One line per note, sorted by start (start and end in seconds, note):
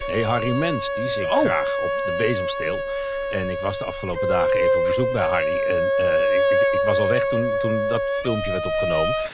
0.00 4.13 C#5
4.14 5.17 C5
5.17 8.24 C#5
8.24 9.28 D#5